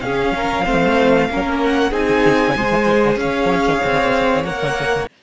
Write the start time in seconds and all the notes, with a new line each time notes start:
0.00 C#4 G#4 F5
0.35 A#4
0.64 A3 C4 C5
1.29 A#3 C#4 A#4
1.62 F#5
1.90 C4 D#4 G#4 G#5
2.55 G#3 G#4 C5
3.16 C#4 C#5 F5
3.84 C4
4.44 A#3 A#4 F#5